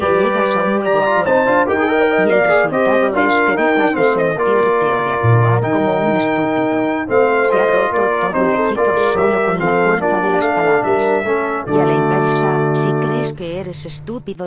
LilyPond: <<
  \new Staff \with { instrumentName = "trumpet" } { \time 4/4 \tempo 4 = 144 d''2 ais''4 a''4 | g''4. f''4 dis''4 f''8~ | f''8 g''4 f''8 dis''8 d''4.~ | d''4. g''2~ g''8~ |
g''4 f''4 dis''4 d''4 | c''4 d''4 e''4 f''4 | d''4 f''4 e''2 | d''1 | }
  \new Staff \with { instrumentName = "horn" } { \time 4/4 b'2 d''4 c''4 | ais'8 dis''16 ais'16 dis''8 d''4 c''4 ais'8~ | ais'4. c''4 ais'4.~ | ais'1~ |
ais'4 c''2 ais'4 | g'8 a'8 ais'2 a'4 | f'8 g'8 a'4 ais'4 a'4 | fis'1 | }
  \new Staff \with { instrumentName = "trombone" } { \time 4/4 g'2~ g'8 f'8 dis'8 f'8 | g'16 gis'16 ais'4. gis'8 g'4 f'8~ | f'8 dis'8 d'8 c'4 f'4.~ | f'4. dis'2~ dis'8~ |
dis'4 c'4 f'2 | dis'4 f'4 g'4 c'4 | d'2. cis'4 | a1 | }
  \new Staff \with { instrumentName = "tuba" } { \time 4/4 g2. c'8 d'8 | dis'4. ais4 c'4 d'8~ | d'8 dis'4 a4 ais4.~ | ais8 ais,4 dis4 dis'4.~ |
dis'4 a2 ais4 | c'4 ais8 gis8 g4 f4 | ais4 a4 g4 a4 | d1 | }
>>